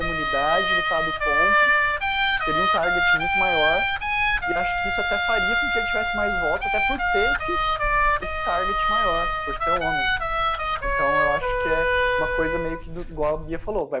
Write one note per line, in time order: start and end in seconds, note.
0.00 1.20 D#5
1.20 2.00 D5
2.00 2.40 G5
2.40 2.80 D#5
2.82 3.19 F5
3.19 3.99 G5
4.01 4.41 G#5
4.41 6.60 F5
6.60 6.98 G5
6.98 7.38 F5
7.39 7.79 D#5
7.79 8.19 D5
8.21 9.59 D#5
9.59 9.79 E5
9.80 10.20 F#5
10.20 10.58 E5
10.58 10.78 D#5
10.81 11.41 C#5
11.41 12.81 B4